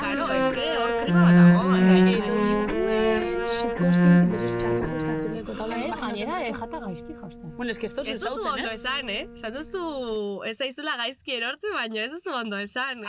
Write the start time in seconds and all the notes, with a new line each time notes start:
0.00 C#4
0.27 C4
0.54 A#3
1.07 F3
1.59 F#3
2.14 G#3
2.71 A3
3.22 A#3
3.78 F3
4.29 A#2
4.82 D#3
5.35 A#3